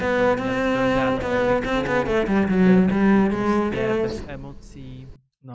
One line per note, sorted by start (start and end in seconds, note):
0.00 0.37 B3
0.37 1.20 C4
1.21 1.62 B3
1.64 1.85 C4
1.86 2.06 B3
2.06 2.26 A3
2.27 2.47 G3
2.48 2.89 F#3
2.91 3.30 G3
3.30 3.72 G#3
3.74 4.16 A3